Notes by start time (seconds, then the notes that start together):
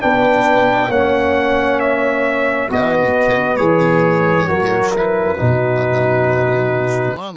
0.00 B3 D4 B4 G5
0.88 A#3 C#4 C#5 F#5
1.79 E5
2.70 B3 F#4 B4 D#5
3.56 E3 G#4 C#5
4.47 F#3 F#4 A#4
4.93 E4 B4
5.37 B2 D#4 F#4